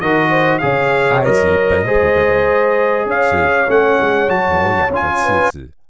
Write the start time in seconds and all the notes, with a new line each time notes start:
0.00 D#3 F#4 A#4 D#5
0.29 C5
0.58 C#3 G#4 C#5 F5
1.24 F#3 A#4 D#5
1.84 G#3 G#4 C5
3.05 C#4 C#5 F5
3.67 A3 C#4 F#5
4.01 G#3
4.27 F#3 F#4 A5
4.89 C#4 F4 G#5
5.22 B4